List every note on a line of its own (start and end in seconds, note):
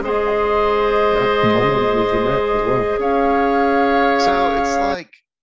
0.00 2.97 G#3
0.00 4.95 G#4
0.00 2.99 C5
0.00 2.99 D#5
2.98 4.95 C#4
2.98 4.95 C#5
2.98 4.95 F5